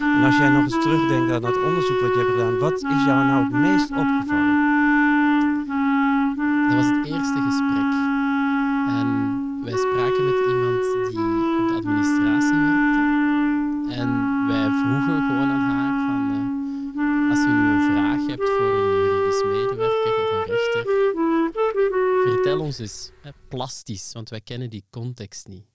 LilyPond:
\new Staff \with { instrumentName = "clarinet" } { \time 4/4 \tempo 4 = 85 d'4 e'4 fis'2 | cis'4 d'8 cis'8 d'2 | cis'4 d'4 cis'2~ | cis'4.~ cis'16 fis'2 e'16~ |
e'8. d'2. cis'16~ | cis'1 | d'2 g'2 | a'4 ais'8 g'8 e'8 a'16 g'16 fis'4 | }